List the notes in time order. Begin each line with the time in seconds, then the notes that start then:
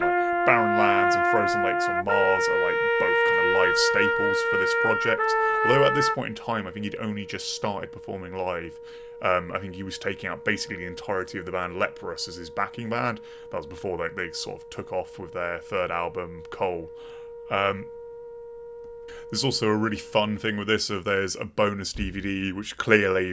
0.00 F4
2.08 A#4
5.18 A4
6.18 A#4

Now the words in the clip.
Like Barren Lands and Frozen Lakes on Mars are like both kind of live staples for this project. Although at this point in time, I think he'd only just started performing live. Um, I think he was taking out basically the entirety of the band Leprous as his backing band. That was before they, they sort of took off with their third album, Coal. Um, There's also a really fun thing with this of there's a bonus DVD which clearly